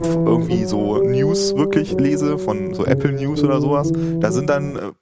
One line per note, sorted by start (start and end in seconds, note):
0.00 0.47 E3
0.49 0.93 F#3
0.93 1.88 G3
1.89 2.84 F#3
2.86 3.33 C#3
3.33 3.81 D3
3.81 4.27 E3
4.27 4.75 F#3